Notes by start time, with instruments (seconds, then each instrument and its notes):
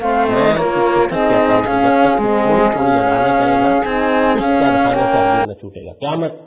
0.00 cello A3, horn C4, saxophone C5, flute F5
0.28 flute D#5
0.54 cello A#3, horn F4, saxophone A#4, flute C#5
1.09 cello C4, horn D#4, saxophone G#4, flute D#5
1.65 horn C#4, cello C#4, flute F5
2.18 cello G#3, horn C4, flute D#5
2.73 cello C#4, horn C#4, flute F5
3.83 cello C4, horn D#4, flute G#5
4.38 cello C#4, horn C#4, flute F5
4.93 cello A#3, saxophone A#4, flute G5